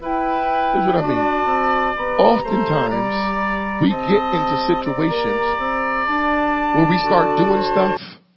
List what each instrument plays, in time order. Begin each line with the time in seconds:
0.00 bassoon E4, clarinet E4, oboe B4, flute G5
0.96 bassoon D4, clarinet F#4, oboe D5, flute A5
1.45 bassoon C4
1.95 bassoon B3, clarinet G4, flute A#5
2.43 bassoon A3, oboe C5
2.90 bassoon G3, oboe D5
3.86 bassoon C4, oboe D#5, flute A5
4.84 oboe D5, flute A#5
5.08 bassoon A#3
5.57 bassoon C4
6.06 bassoon D4, flute A5
7.01 bassoon D3, clarinet F#4
7.54 oboe C5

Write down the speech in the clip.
Here's what I mean. Oftentimes, we get into situations where we start doing stuff